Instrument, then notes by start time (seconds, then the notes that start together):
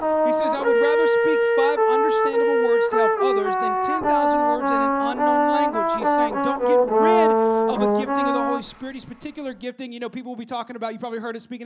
trombone
0.00 D#4
0.63 A#4
1.76 A4
2.32 A#4
2.91 A4
3.17 G4
3.44 F#4
4.03 D4
4.58 C#4
5.16 D4
5.72 E4
6.02 D4
6.33 C#4
6.58 B3
6.89 A3
7.77 G#3
8.05 C#4